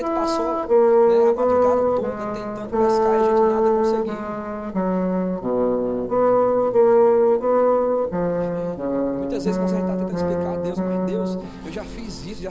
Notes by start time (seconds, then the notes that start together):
0.00 E4
0.68 A#3
1.35 B3
2.00 G#3
2.71 A3
4.05 G#3
4.73 F#3
5.40 B2
6.08 B3
6.72 A#3
7.39 B3
8.11 F3
8.76 C#3
9.44 F#3
10.10 F3
10.75 F#3